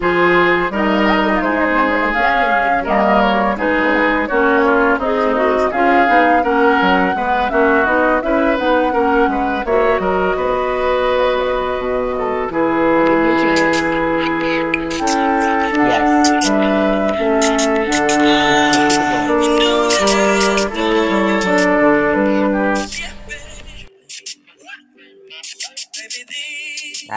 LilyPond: <<
  \new Staff \with { instrumentName = "flute" } { \time 4/4 \tempo 4 = 84 c''4 dis''4 c''4 f''4 | dis''8 cis''8 b'4 cis''4 dis''4 | f''4 fis''4. e''8 dis''8 e''8 | fis''4. e''8 dis''2~ |
dis''4. b'2~ b'8~ | b'4 g''4 fis''4 e''4~ | e''4 fis''2 d''4~ | d''4 cis''4 d''4 b'4 | }
  \new Staff \with { instrumentName = "oboe" } { \time 4/4 gis'4 ais'4 gis'2 | ais'4 gis'4 fis'8 f'8 dis'4 | gis'4 ais'4 b'8 fis'4 b'8~ | b'8 ais'8 b'8 cis''8 ais'8 b'4.~ |
b'4 a'8 gis'2~ gis'8~ | gis'4 a'2 b'4 | a'2.~ a'8 f'8 | ais'4 a'2~ a'8 g'8 | }
  \new Staff \with { instrumentName = "clarinet" } { \time 4/4 f'4 dis'2 cis'4 | ais4 dis'4 cis'4 gis'8 fis'8 | f'8 dis'8 cis'4 b8 cis'8 dis'8 e'8 | dis'8 cis'4 fis'2~ fis'8~ |
fis'4. e'2~ e'8~ | e'2 d'2 | cis'4 d'2. | g'4 e'4 d'2 | }
  \new Staff \with { instrumentName = "bassoon" } { \time 4/4 f4 g4 gis4 cis'4 | g4 gis4 ais4 c'4 | cis'8 b8 ais8 fis8 gis8 ais8 b8 cis'8 | b8 ais8 gis8 ais8 fis8 b4.~ |
b8 b,4 e2~ e8~ | e4 cis'4 d'4 g4 | a4 d2 ais4 | g4 a8 g8 fis8 d8 g4 | }
>>